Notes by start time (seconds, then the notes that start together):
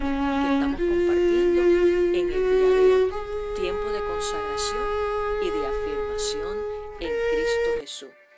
0.00 C#4
0.78 F4
2.32 F#4
3.11 G#4
7.03 A#4